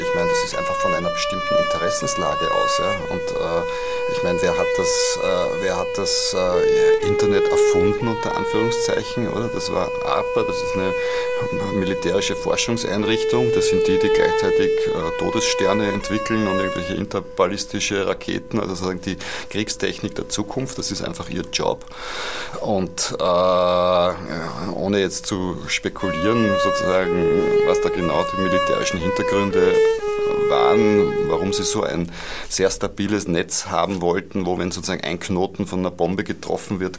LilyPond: \new Staff \with { instrumentName = "violin" } { \time 4/4 \tempo 4 = 60 b'8 cis''8 d''4 cis''4 b'4~ | b'2~ b'8 a'8 gis'4 | ais'4 b'2.~ | b'4 a'2 b'4 |
cis''4 b'2.~ | b'1~ | b'2 cis''4 gis'4 | cis''4 b'8 a'8 gis'2 | }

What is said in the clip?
Ich meine, das ist einfach von einer bestimmten Interessenslage aus. Ja? Und äh, ich meine, wer hat das, äh, wer hat das äh, Internet erfunden unter Anführungszeichen, oder? Das war ARPA, das ist eine militärische Forschungseinrichtung. Das sind die, die gleichzeitig äh, Todessterne entwickeln und irgendwelche interballistische Raketen, also sozusagen die Kriegstechnik der Zukunft. Das ist einfach ihr Job. Und äh, ohne jetzt zu spekulieren, sozusagen, was da genau die militärischen Hintergründe Hintergründe waren, warum sie so ein sehr stabiles Netz haben wollten, wo wenn sozusagen ein Knoten von einer Bombe getroffen wird,